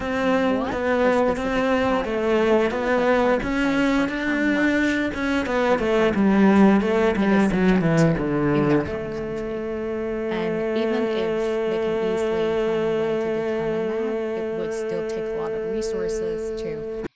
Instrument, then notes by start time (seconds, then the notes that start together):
cello
0.00 C4
0.72 B3
1.36 C4
2.05 A3
2.71 B3
3.42 C#4
4.08 D4
5.14 C#4
5.45 B3
5.79 A3
6.14 G3
6.81 A3
7.16 G3
7.52 F#3
7.80 E3
8.18 D3
8.86 A3